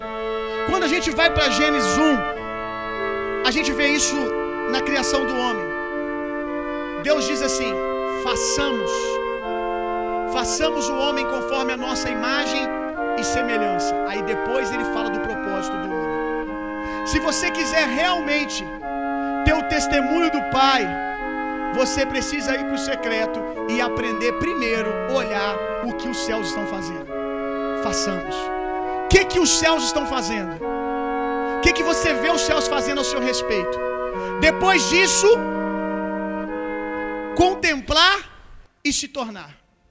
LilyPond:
<<
  \new Staff \with { instrumentName = "flute" } { \time 4/4 \tempo 4 = 51 e''4 f''4 e''4 d''4~ | d''2 e''4 c''4 | f''4 d''4 dis''4 f''4 | g''2 gis''2 |
f''4. fis''8 gis''4 e''4 | cis''4 dis''4 cis''4 e''4 | fis''4 gis''4 fis''4 e''4 | dis''4 cis''4 dis''4 b'4 | }
  \new Staff \with { instrumentName = "oboe" } { \time 4/4 cis''4 d''4 cis''4 a'4~ | a'4. b'8 c''2~ | c''4 ais'4 gis'8 g'8 f'4 | ais'4 dis''8 cis''8 c''2 |
gis'1 | cis''4. c''8 gis'4 cis''4~ | cis''8 b'4. cis''2~ | cis''8 b'8 ais'2 gis'4 | }
  \new Staff \with { instrumentName = "clarinet" } { \time 4/4 a'2~ a'8 g'8 f'4~ | f'2 g'2 | f'2 dis'4 ais'8 gis'8 | g'8 f'8 dis'2. |
cis'2 dis'4 cis'8 dis'8 | e'4 a'4 e'4 gis'4 | fis'4 e'4 cis'4 fis'4~ | fis'2 dis'2 | }
  \new Staff \with { instrumentName = "bassoon" } { \time 4/4 a4 d4 a,4 d4~ | d4 d'4 c'4 ais4 | a4 ais4 c'4 d'4 | dis'8 d'8 c'8 ais8 gis2 |
cis'2 c'4 cis'8 b8 | a8 gis8 fis8 gis8 cis4 cis'4 | dis'4 e'4 ais2 | b4 fis4 g4 gis4 | }
>>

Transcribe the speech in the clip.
Quando a gente vai para Gênesis 1, a gente vê isso na criação do homem. Deus diz assim: façamos, façamos o homem conforme a nossa imagem e semelhança. Aí depois ele fala do propósito do homem. Se você quiser realmente ter o testemunho do Pai, você precisa ir para o secreto e aprender primeiro olhar o que os céus estão fazendo. Façamos. O que, que os céus estão fazendo? O que, que você vê os céus fazendo ao seu respeito? Depois disso, contemplar e se tornar.